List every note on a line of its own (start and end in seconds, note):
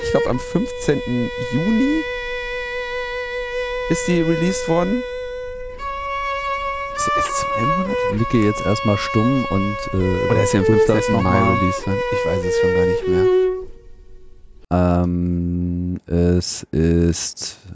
0.00 0.30 A#4
0.33 5.78 B4
5.78 6.96 C#5
6.96 7.26 D5
7.28 7.85 C#5
7.85 8.16 B4
8.18 10.00 C#5
10.00 10.60 B4
10.60 10.90 A4
10.90 11.20 B4
11.20 11.80 C#5
11.82 12.42 B4
12.42 13.01 A#4
13.01 13.62 F#4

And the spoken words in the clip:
Ich glaube am 15. Juni ist die released worden. Ist sie erst zwei Monate? Nicke jetzt erstmal stumm und äh, Oder ist sie am überprüft das 15. noch Mai released worden? Ich weiß es schon gar nicht mehr. Ähm, es ist